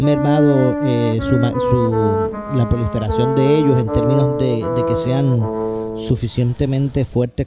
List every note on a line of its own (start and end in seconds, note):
0.00 1.15 D4
1.17 1.51 C#4
1.51 1.90 B3
1.90 2.28 A3
2.31 3.06 G#3
3.06 3.83 A3
3.86 4.59 D3
4.59 5.36 E3
5.37 6.14 A2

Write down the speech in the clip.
mermado eh, su, su, la proliferación de ellos en términos de, que sean suficientemente fuertes